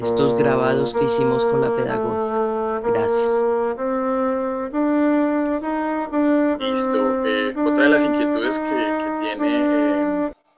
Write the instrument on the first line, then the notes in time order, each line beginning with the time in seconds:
bassoon
0.00 A#2
0.93 A#3
1.87 A3
2.82 A#3
3.76 C4
4.72 D4
5.61 D#4
6.11 D4
6.58 C4
7.54 D4
8.42 D#4
9.37 D4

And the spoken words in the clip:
estos grabados que hicimos con la pedagógica. Gracias. Listo. Eh, otra de las inquietudes que, tiene eh,